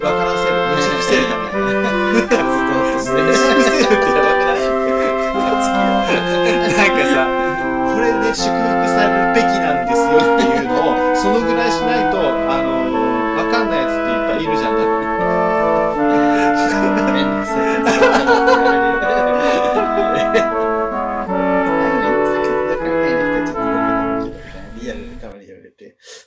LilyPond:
<<
  \new Staff \with { instrumentName = "flute" } { \time 4/4 \tempo 4 = 79 f''4 d''2 c''4 | e''4 g''4 e''4 f''4 | gis''4 g''2 f''4~ | f''2 fis''4 gis''8 fis''8 |
e''4 cis''4 e''4 cis''4 | d''4 f''4 e''2 | fis''4 d''4 e''4 cis''4 | d''8 cis''8 b'2 a'4 | }
  \new Staff \with { instrumentName = "oboe" } { \time 4/4 c''2 b'4 g'4 | c''4 d''4 c''2~ | c''2~ c''8 ais'8 a'4~ | a'4 ais'4 b'2~ |
b'4 a'4 b'4 a'4~ | a'2 ais'4 a'8 g'8 | fis'2 e'2 | a'2 gis'4 e'4 | }
  \new Staff \with { instrumentName = "clarinet" } { \time 4/4 a'2 g'8 f'8 e'4 | g'2. c'4 | f'2 e'4 c'4~ | c'4 cis'4 dis'4 e'8 dis'8 |
e'1 | a4 d'2 cis'4~ | cis'4 b2 a8 b8 | cis'4 fis'4 e'8 d'8 cis'4 | }
  \new Staff \with { instrumentName = "bassoon" } { \time 4/4 f2 g4 c4 | c'4 b4 c'4 gis8 g8 | f4 c'4 c4 f4~ | f4 ais4 b4 e4 |
gis4 a4 gis4 a4 | f8 e8 d4 g4 a4 | ais4 b4 gis4 a8 gis8 | fis8 e8 d4 e4 a,4 | }
>>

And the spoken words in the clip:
分からせる。ねじ伏せるために。活動として。ねじ伏せるってやばくない？勝ち気だわ。なんかさ、これで祝福されるべきなんですよっていうのを、そのぐらいしないと、あのーわかんないやつっていっぱいいるじゃん、多分。めんどくさい活動家だって言われるよ。ああいうめんどくさい活動家みたいな人はちょっとどうかと思うけど、みたいな、リアルでたまに言われて。